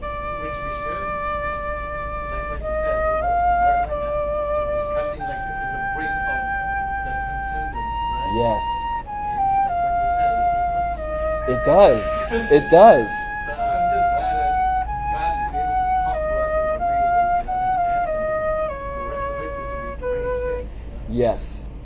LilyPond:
\new Staff \with { instrumentName = "flute" } { \time 4/4 \tempo 4 = 93 d''1 | dis''4 f''4 d''2 | g''1 | ais''2 gis''8 g''8 f''4~ |
f''4 dis''2 gis''4~ | gis''4 f''4 fis''4 gis''4 | fis''4 dis''4 f''4 fis''8 f''8 | dis''4 cis''2 b'4 | }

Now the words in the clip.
which we should, like like you said, we're, we're like a, we're discussing like in the brink of the transcendence, right? Yes. It, it- like what you said, it, it hurts. It does. It does. So I'm just glad that God is able to talk to us in a way that we can understand, and the rest of it is we praise Him. you know? Yes.